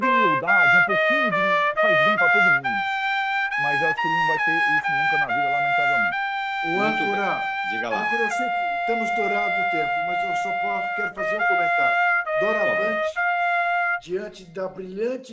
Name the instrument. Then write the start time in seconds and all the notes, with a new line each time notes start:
trumpet
0.01 C5
0.46 F5
0.88 D#5
1.30 D5
1.76 D#5
2.17 F5
2.63 G5
3.50 G#5
3.96 A#5
4.38 G#5
4.83 G5
5.28 F5
6.11 G5
7.90 G#5
8.30 F5
11.17 D#5
11.38 F5
12.25 D#5
13.15 F5